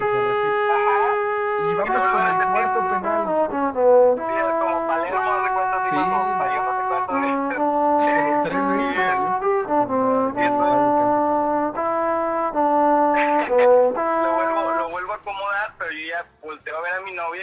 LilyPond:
\new Staff \with { instrumentName = "trombone" } { \time 4/4 \tempo 4 = 129 gis'1 | fis'2~ fis'8 e'8 dis'8 cis'8 | b4 e'2 fis'4~ | fis'2.~ fis'16 cis'8.~ |
cis'16 d'2 cis'4 fis'8.~ | fis'16 g'8 d'8 c'4 d'4.~ d'16~ | d'4~ d'16 e'4.~ e'16 d'4~ | d'4 b4 e'2 | }